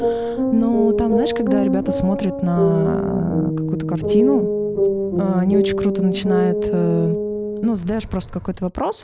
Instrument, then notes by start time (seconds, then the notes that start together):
tuba
0.00 A#3
0.36 C4
0.72 G#3
1.09 A#3
1.45 C4
1.85 C#4
2.55 G3
3.28 D#3
4.02 G#3
4.76 G3
5.12 F3
5.50 G3
6.23 G#3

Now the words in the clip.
Но там, знаешь, когда ребята смотрят на э, какую-то картину, э, они очень круто начинают ну, задаешь просто какой-то вопрос.